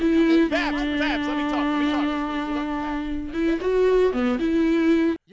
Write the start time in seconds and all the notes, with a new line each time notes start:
0.00 E4
0.49 D4
3.33 E4
3.60 F#4
4.12 B3
4.39 E4